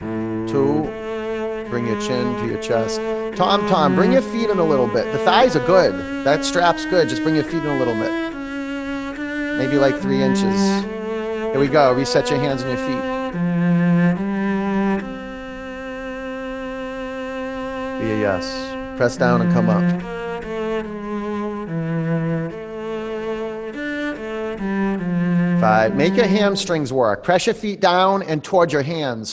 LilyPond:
\new Staff \with { instrumentName = "cello" } { \time 4/4 \tempo 4 = 72 a,4 a4 gis4 a4 | gis8 fis8 gis4 a8 b8 cis'4 | dis'4 e'4 cis'4 d'4 | g4 a4 b4 c'4 |
f4 g4 c'2~ | c'2. f4 | ais8 a8 gis4 e4 a4~ | a8 d'8 a8 g8 f4 g4 | }